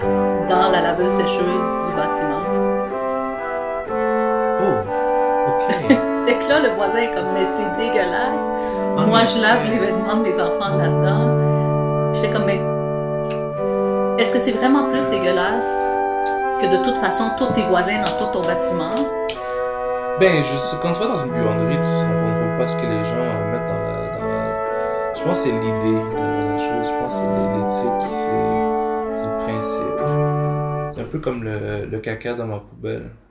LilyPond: <<
  \new Staff \with { instrumentName = "flute" } { \time 4/4 \tempo 4 = 62 g'4 d''2 e''4 | fis''4 g''4 e''4 fis''4~ | fis''4 e''4. d''4.~ | d''2. e''4 |
g''2 fis''4 e''4 | dis''2 e''2~ | e''2. fis''4 | e''8 fis''16 g''16 fis''4 e''8 d''4. | }
  \new Staff \with { instrumentName = "horn" } { \time 4/4 d'4 g'2. | c''4 b'4 a'2 | b'2 a'4 fis'4~ | fis'2 g'2~ |
g'2 c''8 b'4 a'8 | b'1~ | b'4 cis''4 a'2 | b'4 a'2. | }
  \new Staff \with { instrumentName = "trombone" } { \time 4/4 b8 a8 b8 c'8 d'8 b8 c'8 e'8 | a'4 d'4 e'4 d'4~ | d'2 cis'4 a4~ | a2 b4 c'4 |
d'4 c'8 e'4 dis'8 e'4 | fis'2 gis'2~ | gis'4 a'4 e'4 d'4~ | d'2 cis'4 fis'4 | }
  \new Staff \with { instrumentName = "double bass" } { \time 4/4 g8 fis8 g8 a8 b8 g8 c'8 b8 | a4 b4 cis'4 d'8 cis'8 | b8 a8 g4 a4 d4~ | d2 g4 c'4 |
b4 c'4 a8 b8 c'4 | b2 e2~ | e4 a8 b8 cis'8 a8 d'4 | g4 a2 d4 | }
>>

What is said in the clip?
dans la laveuse sécheuse du bâtiment. Oh, ok. Fait que là, le voisin est comme, mais c'est dégueulasse. En Moi, effet. je lave les vêtements de mes enfants là-dedans. J'étais comme, mais est-ce que c'est vraiment plus dégueulasse que de toute façon, tous tes voisins dans tout ton bâtiment? Ben, je, quand tu vas dans une buanderie, tu ne contrôles pas ce que les gens euh, mettent dans la, dans la, Je pense que c'est l'idée derrière la chose. Je pense que c'est l'éthique, c'est le principe. C'est un peu comme le, le caca dans ma poubelle.